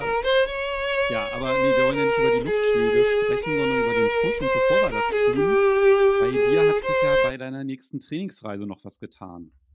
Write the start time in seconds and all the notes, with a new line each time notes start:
0.00 A#4
0.23 C5
0.46 C#5
1.43 C5
1.93 A#4
2.46 G#4
3.42 A#4
4.40 C5
4.90 A#4
5.12 G#4
5.35 G4
6.33 G#4
6.82 C5